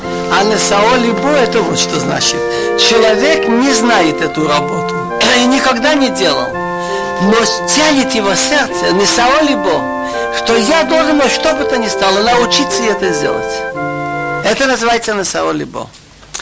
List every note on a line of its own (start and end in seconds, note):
0.00 2.19 F3
0.00 2.17 C4
0.00 2.18 A4
0.00 2.18 F5
2.18 3.63 A#3
2.18 2.55 A#3
2.18 2.90 F4
2.18 2.89 D5
2.55 2.91 G#3
2.89 3.63 G3
2.89 3.60 G4
2.89 3.62 D#5
3.60 4.35 A3
3.60 4.34 C4
3.60 4.33 F4
3.60 5.06 F5
4.34 5.07 F3
4.34 5.77 F4
4.34 5.08 A4
5.07 5.78 A#3
5.07 5.80 D5
5.07 6.53 G5
5.77 6.51 C4
5.77 6.49 E4
5.77 9.40 C5
6.51 6.87 F3
6.51 7.96 F4
6.51 7.96 A5
6.87 7.23 G3
7.23 7.57 A3
7.57 7.93 F3
7.94 8.67 C4
7.94 8.69 E4
7.94 8.68 G5
8.69 9.05 F4
8.69 10.84 F4
8.69 10.12 A5
9.05 9.39 E4
9.39 9.75 D4
9.39 10.85 D5
9.75 10.11 C4
10.12 10.49 A#3
10.12 12.27 G5
10.50 10.85 G3
10.84 11.20 C4
10.84 11.20 E4
10.84 14.10 C5
11.20 11.57 A#3
11.20 11.57 D4
11.57 11.90 A3
11.57 12.30 E4
11.90 12.26 G3
12.27 12.66 F3
12.27 13.01 F4
12.27 13.00 A5
12.69 13.02 G3
13.00 13.72 A3
13.00 13.73 E4
13.00 13.73 G5
13.72 14.44 D3
13.72 14.44 F4
13.72 14.44 F5
14.11 14.44 B4